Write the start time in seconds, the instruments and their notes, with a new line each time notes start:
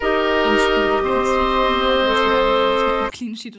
0.00 bassoon D#4, clarinet G4, oboe A#4, flute D#5
1.02 bassoon C4, oboe C5
2.06 clarinet A4